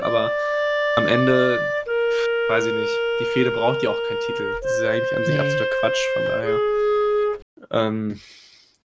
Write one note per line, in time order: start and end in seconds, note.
0.00 1.85 D5
1.85 4.62 A#4
4.62 6.43 C5
6.43 7.36 G#4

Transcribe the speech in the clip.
Aber am Ende, weiß ich nicht, die Fehde braucht ja auch keinen Titel. Das ist ja eigentlich an sich Ne. absoluter Quatsch, von daher. Ähm